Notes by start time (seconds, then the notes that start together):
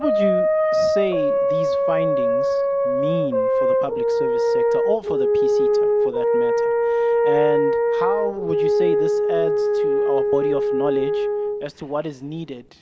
0.00 D#5
1.11 C#5
3.31 C5
3.88 A#4
5.03 G#4
6.12 A#4
8.36 G#4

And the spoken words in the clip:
would you say these findings mean for the public service sector or for the PSETA for that matter? And how would you say this adds to our body of knowledge as to what is needed